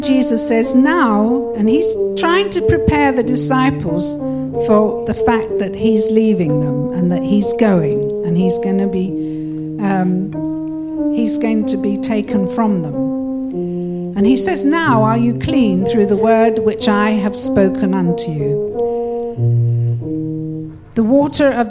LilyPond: \new Staff \with { instrumentName = "tuba" } { \time 4/4 \tempo 4 = 93 d'4 c'4 ais8 a8 g4 | a4 d4 d'8 c'8 ais4 | a8 g8 a4 b4 c'8 ais8 | gis4 ais4 dis2 |
dis'4 d'4 c'4 b4 | c'4 f4 g4 c4 | c'8 ais8 a4 b4 c'4 | ais8 gis8 ais4 ais,4 dis4 | }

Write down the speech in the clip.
Jesus says, Now, and he's trying to prepare the disciples for the fact that he's leaving them and that he's going and he's going to be um, he's going to be taken from them. And he says now are you clean through the word which i have spoken unto you. The water of